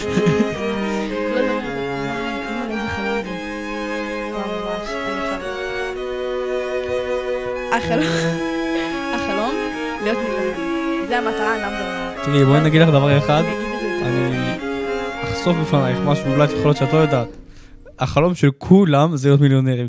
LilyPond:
<<
  \new Staff \with { instrumentName = "violin" } { \time 4/4 \tempo 4 = 111 dis''2 c''4 f''4~ | f''4 g''4 gis''2 | dis''4 e''4 fis''4 dis''4~ | dis''2 gis''2~ |
gis''1~ | gis''8 fis''2 e''4 dis''8~ | dis''8 gis''2 g''8 f''4~ | f''4 dis''2 f''4 | }
  \new Staff \with { instrumentName = "violin" } { \time 4/4 gis'4 ais'4 gis'2~ | gis'4 ais'4 c''2~ | c''4 cis''2 b'4~ | b'1~ |
b'8 cis''4 gis'8 ais'8 c''4 cis''8~ | cis''8 dis''2 cis''4 c''8~ | c''2 cis''8 dis''8 gis'4 | ais'2 c''8 a'8 ais'4 | }
  \new Staff \with { instrumentName = "viola" } { \time 4/4 c'4 ais8 dis'4. cis'4~ | cis'2 dis'2 | gis'2 fis'2~ | fis'2~ fis'8 e'4.~ |
e'4. dis'4 gis'8 fis'8 e'8~ | e'8 a'4 gis'2~ gis'8~ | gis'4. f'4 dis'8 cis'4~ | cis'2 c'4 d'4 | }
  \new Staff \with { instrumentName = "cello" } { \time 4/4 gis4 g4 gis4 cis4 | cis'8 c'8 ais4 gis2~ | gis4 cis'4 ais4 b4~ | b2~ b8 e4 e'8~ |
e'8 cis'4 c'8 ais8 gis4 cis'8~ | cis'4. c'4 cis'4 gis8~ | gis2 ais8 c'8 cis'8 c'8 | ais8 gis8 fis4 dis4 ais4 | }
>>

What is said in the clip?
לא זמרת, לא- וואי, אימא'לה, איזה חלום זה. וואו, ממש. אני עכשיו... החלום, החלום, להיות מיליונרית. זה המטרה ה number 1. תראי, בואי נגיד לך דבר אחד. אני אגיד את זה יותר אני. אחשוף בפנייך משהו, אולי יכול להיות שאת לא יודעת. החלום של כולם זה להיות מיליונרים.